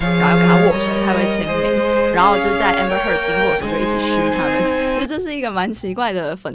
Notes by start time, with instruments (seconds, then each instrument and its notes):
0.00 cello F3, viola G#4, violin C#5 F5
0.71 cello G3, viola A#4, violin D#5
1.45 cello G#3, viola G#4, violin C5
2.16 cello C#4, violin C#5 F5
2.87 cello A#3, viola A#4, violin G5
3.60 cello G#3, viola D#4, violin C5 G#5
4.33 cello C4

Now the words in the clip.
然后要跟他握手，他会签名。然后就是在 Amber Heard 经过的时候，就一起嘘他们。就这是一个蛮奇怪的粉。